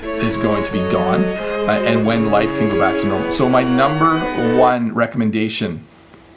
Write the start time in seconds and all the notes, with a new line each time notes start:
0.00 A3 E4 C#5
0.34 G#3
0.68 F#3 A4 D#5
1.37 G#3 G#4 C5
1.74 F#4
2.03 C#3 E4 G#4 C#5
2.72 C#4
3.05 B3
3.37 A#3 C#5 F#5
4.06 B3 D#4 B4
4.40 A4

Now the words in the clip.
is going to be gone uh, and when life can go back to normal. So, my number one recommendation,